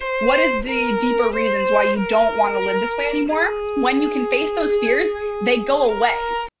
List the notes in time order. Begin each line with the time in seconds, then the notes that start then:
0.00 C5
0.67 A#4
1.32 C5
1.96 A#4
3.29 G#4
5.88 A#4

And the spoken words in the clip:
what is the deeper reasons why you don't want to live this way anymore? When you can face those fears, they go away.